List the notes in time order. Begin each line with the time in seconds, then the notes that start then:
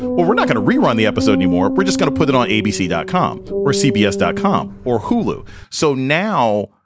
0.00 B3
1.16 C4
2.27 F#3
3.49 G3